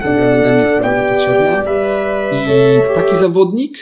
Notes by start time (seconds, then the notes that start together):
0.00 D4 A4 D5 F#5
0.82 B3 G4 G5
1.64 G3 B4 E5
2.45 A3 A4 C#5
2.86 G4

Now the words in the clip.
Ta gra nogami jest bardzo potrzebna. I taki zawodnik